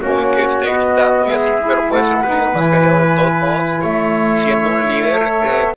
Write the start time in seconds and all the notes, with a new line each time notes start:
0.00 A#3 C#4 F#4 C#5
0.64 B3 D#5
1.26 G#3 G#4 E5
1.60 E4
1.90 A3 A4 F#5
2.21 B3 D#4 B4
2.54 E3 E4 G#5
3.80 A3 C#5 E5
5.11 A4
5.46 B3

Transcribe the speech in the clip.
muy que esté gritando y así, pero puede ser un líder más callado de todos modos. Siendo un líder, eh,